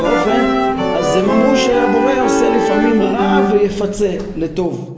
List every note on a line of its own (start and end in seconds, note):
0.00 0.27 B3
0.00 0.24 D4
0.00 0.27 D5
0.00 0.24 F5
0.24 0.75 C4
0.24 0.97 C4
0.24 0.75 G4
0.24 0.73 E5
0.76 1.00 F#3
0.76 0.97 A4
0.76 1.26 D5
0.97 1.22 G#3
0.97 1.21 B3
0.97 1.21 B4
1.22 1.71 A3
1.22 1.71 C4
1.22 1.48 E4
1.22 1.72 C5
1.50 1.71 F#4
1.71 2.19 B3
1.71 2.19 D4
1.71 2.92 G4
1.71 2.20 B4
2.19 2.66 C#4
2.19 2.67 E4
2.19 3.15 A4
2.66 3.15 D4
2.66 2.92 D4
2.92 3.16 C4
2.92 3.16 F#4
3.15 3.64 G3
3.15 3.65 B3
3.15 3.66 D4
3.15 3.63 G4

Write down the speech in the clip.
ואופן, אז הם אמרו שהבורא עושה לפעמים רע ויפצה לטוב,